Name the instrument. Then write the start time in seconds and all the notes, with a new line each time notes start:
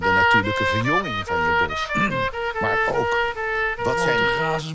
oboe
0.01 A#4
0.43 C5
0.84 D5
1.03 D#5
1.26 A#4
1.68 D#5
1.88 D5
2.10 C5
2.32 A#4
2.53 A4
2.92 A#4
3.35 A4
3.77 A#4